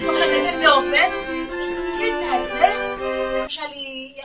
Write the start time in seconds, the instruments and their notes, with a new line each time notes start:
0.00 cello C4, viola E4, violin G4 C5
0.24 cello B3, viola D4
0.48 cello C4, viola E4, violin C5 G5
0.74 cello D4, viola F4
0.99 cello E4, viola G4
1.25 cello C4, viola E4
1.48 cello F4, viola F4, violin A5
1.73 cello E4
1.97 cello D4, violin D5
2.24 cello C4
2.47 cello B3, viola G4, violin G5
2.98 cello C4, violin C5 D#5